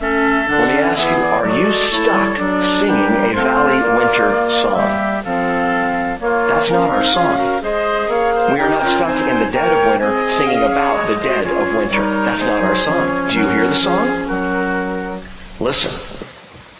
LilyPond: <<
  \new Staff \with { instrumentName = "flute" } { \time 4/4 \tempo 4 = 126 e''4 fis''4 e''8 d''4. | cis''4 d''4 ais'4 c''4 | d''2 e''4 f''4~ | f''4 cis''4 f''2 |
dis''4 f''4 g''4 gis''4 | g''4 gis''4 f''4 dis''4 | cis''2 c''4 cis''4 | ais'4 gis'4 ais'2 | }
  \new Staff \with { instrumentName = "oboe" } { \time 4/4 a'2 gis'4 a'4~ | a'2 g'4 f'4~ | f'2 g'4 a'4~ | a'4 f'4 ais'4 gis'8 ais'8 |
c''4 cis''8 c''8 ais'4 c''4 | cis''4 dis''4. cis''4 c''8 | gis'4 ais'4 gis'2 | fis'4 gis'4 fis'2 | }
  \new Staff \with { instrumentName = "clarinet" } { \time 4/4 cis'4 d'8 cis'8 b4 fis'4 | e'4 d'2 c'4 | ais2. c'4~ | c'4 ais4 cis'8 dis'8 f'8 fis'8 |
gis'2 g'8 f'8 dis'4 | ais'4 gis'2~ gis'8 fis'8 | f'4 dis'2 cis'4~ | cis'1 | }
  \new Staff \with { instrumentName = "bassoon" } { \time 4/4 a4 d4 e4 fis8 gis8 | a8 g8 fis4 g4 a4 | ais2 g4 f4~ | f4 ais4. c'8 cis'4 |
gis4 ais4 dis'8 cis'8 c'4 | ais4 c'4 cis'4 gis4 | cis4 g4 gis8 fis8 f4 | fis4 f4 fis2 | }
>>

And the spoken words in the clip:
Let me ask you, are you stuck singing a valley winter song? That's not our song. We are not stuck in the dead of winter singing about the dead of winter. That's not our song. Do you hear the song? Listen.